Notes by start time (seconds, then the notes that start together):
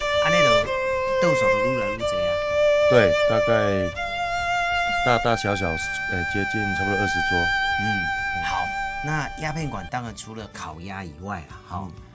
0.00 D5
0.66 C5
1.99 D5
3.95 F5
5.28 G5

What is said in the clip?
安尼就到手都愈来愈多啊。对，大概大大小小，呃，接近差不多二十桌。嗯，好。那鸦片馆当然除了烤鸭以外啊，好，